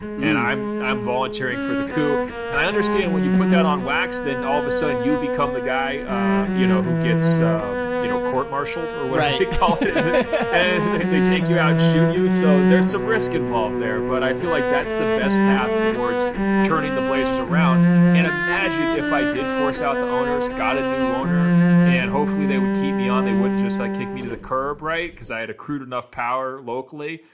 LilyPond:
\new Staff \with { instrumentName = "cello" } { \time 4/4 \tempo 4 = 79 gis2 cis'8 b8 ais8 gis8 | fis4 b2. | g8 fis8 e4 b4 ais4~ | ais4 b8 ais8 gis8 fis8 e4 |
fis4 b,2 b8 a8 | g8 a8 b8 g8 c'4 f4 | f'8 e'8 d'8 c'8 b4 c'4 | f4 g2. | }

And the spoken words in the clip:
Mm. And I'm I'm volunteering for the coup, and I understand when you put that on wax, then all of a sudden you become the guy, uh, you know, who gets um, you know court-martialed or whatever right. they call it, and, and they, they take you out and shoot you. So there's some risk involved there, but I feel like that's the best path towards turning the Blazers around. And imagine if I did force out the owners, got a new owner, and hopefully they would keep me on. They wouldn't just like kick me to the curb, right? Because I had accrued enough power locally.